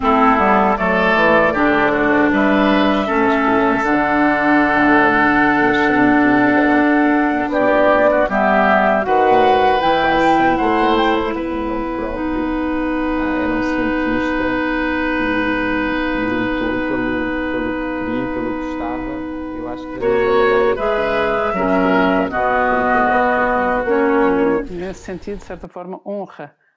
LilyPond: <<
  \new Staff \with { instrumentName = "flute" } { \time 4/4 \tempo 4 = 78 a'4 d''2 e''4~ | e''4 fis''2.~ | fis''4.~ fis''16 d''4 e''4 fis''16~ | fis''8. g''4 fis''8 g''16 e'16 fis''4~ fis''16~ |
fis''1~ | fis''1~ | fis''2. e''4~ | e''4 dis''2 cis''4 | }
  \new Staff \with { instrumentName = "oboe" } { \time 4/4 e'4 a'4 g'8 fis'8 b'4 | a'1~ | a'4.~ a'16 g'8. fis'16 g'4 b'16~ | b'4.~ b'16 c''4 b'4~ b'16~ |
b'1~ | b'1~ | b'2 cis''4 b'4 | ais'4 fis'2. | }
  \new Staff \with { instrumentName = "clarinet" } { \time 4/4 c'8 b8 a4 d'2 | cis'4 d'2.~ | d'2~ d'8. b4 fis'16~ | fis'8. e'2. dis'16~ |
dis'1~ | dis'1~ | dis'2 fis'4 gis'4 | cis'4 b2 cis'4 | }
  \new Staff \with { instrumentName = "bassoon" } { \time 4/4 a8 g8 fis8 e8 d4 g4 | a4 d2~ d8. d'16~ | d'4.~ d'16 b4 g4 dis16~ | dis8. e4 a4 b4~ b16~ |
b1~ | b1~ | b2 ais4 gis4 | fis4 b,4 b4 ais4 | }
>>